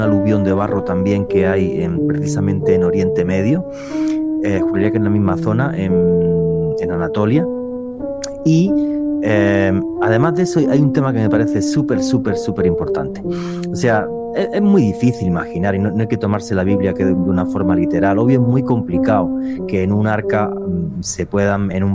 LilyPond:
\new Staff \with { instrumentName = "tuba" } { \time 4/4 \tempo 4 = 92 d'4 b4 g4 d4 | a4 cis'4 dis'4 e'4 | e4 a2~ a16 b8.~ | b16 cis'4 d'4 e'4 f'8.~ |
f'16 c'4 d'4 c'8 ais8 a8 g16~ | g16 f4 ais2~ ais8.~ | ais4. b8 c'4 d'4 | b4 c'4 fis4 g4 | }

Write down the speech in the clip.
aluvión de barro también que hay en, precisamente en Oriente Medio, eh, juraría que en la misma zona, en, Anatolia. Y eh, además de eso, hay un tema que me parece súper, súper, súper importante. O sea, es, muy difícil imaginar, y no, hay que tomarse la Biblia de, una forma literal. Obvio, es muy complicado que en un arca mm, se puedan, en un